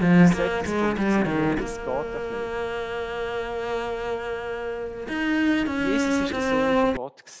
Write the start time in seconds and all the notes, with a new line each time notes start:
0.00 F3
0.32 A#3
0.65 G#3
0.97 G3
1.25 D#3
1.59 A#3
5.08 D#4
5.66 C#4
6.32 C4